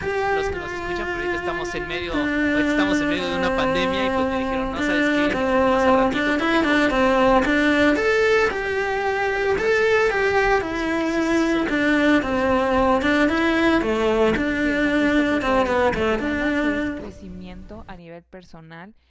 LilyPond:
\new Staff \with { instrumentName = "cello" } { \time 4/4 \tempo 4 = 113 g'4 f'2. | d'2 c'2~ | c'4 d'4 c'4. d'8 | e'8 d'8 c'4 d'4 a'4 |
g'2 a'4 g'4 | e'2 d'4 c'4~ | c'8 d'8 e'4 a4 d'4~ | d'4 c'8 b8 a8 d'4. | }